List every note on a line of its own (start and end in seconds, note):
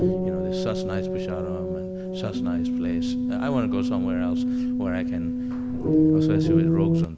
0.00 2.32 F#3
2.32 5.85 B3
5.85 6.44 D#3
6.45 7.04 E3